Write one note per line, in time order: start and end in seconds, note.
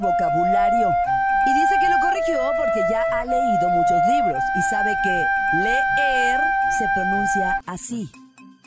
0.00 1.05 F5
1.05 2.14 G5
2.14 3.23 E5
3.26 4.32 F5
4.32 7.60 G5